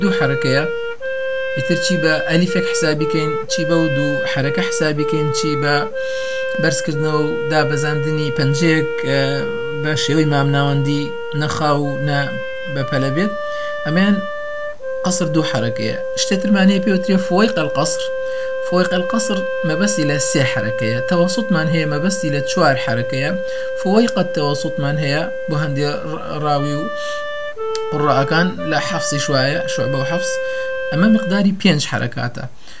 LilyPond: \new Staff \with { instrumentName = "clarinet" } { \time 4/4 \tempo 4 = 61 ais'4 c''4. ais'8 a'8 c''8~ | c''8 ais'8 a'4 c''4 ais'4~ | ais'1 | c''4 d''2 c''4~ |
c''1~ | c''1~ | c''2. d''4 | a'4 d''4 c''2 | }